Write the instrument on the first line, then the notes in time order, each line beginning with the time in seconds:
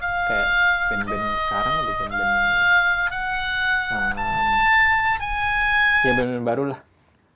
oboe
0.00 F5
1.06 D#5
2.10 F5
3.10 F#5
4.17 A5
5.20 G#5